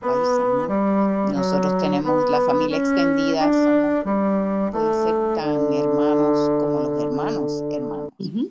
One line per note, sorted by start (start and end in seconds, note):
0.02 0.68 B3
0.68 1.35 G3
1.35 2.02 F#3
2.03 2.69 B3
2.69 3.36 C#4
3.39 4.04 D4
4.04 4.72 G3
4.72 5.39 A3
5.40 8.09 D3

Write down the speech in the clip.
países, ¿no? Nosotros tenemos la familia extendida, somos, pueden ser tan hermanos como los hermanos, hermanos.